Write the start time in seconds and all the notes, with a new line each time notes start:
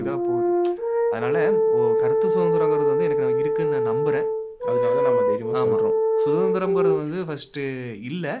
0.00 F4
0.78 A#4
1.18 A4
4.60 B4
5.41 A4
6.62 G4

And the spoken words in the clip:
இதாக போகுது. அதனால ஓ கருத்து சுதந்திரங்கிறது வந்து எனக்கு நான் இருக்குன்னு நான் நம்புறேன். அதனால தான் நம்ம தைரியமா ஆமா. சொல்றோம். சுதந்திரம்ங்கிறது வந்து ஃபர்ஸ்ட் இல்லை.